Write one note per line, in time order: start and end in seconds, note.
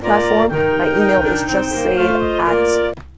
0.00 0.51 A#3
0.00 0.49 F4
0.00 0.50 D5
0.00 0.48 A#5
0.48 0.97 D#3
0.48 1.96 D#4
0.48 1.47 A#4
0.48 1.95 G5
0.97 1.21 D#4
1.23 1.47 D4
1.47 1.72 C4
1.47 2.43 C5
1.74 1.97 A#3
1.95 2.46 A3
1.95 2.93 F4
1.95 2.19 F5
2.19 2.44 D#5
2.43 2.94 A#3
2.43 2.91 A#4
2.43 2.94 D5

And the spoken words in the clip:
platform, my email is just say it at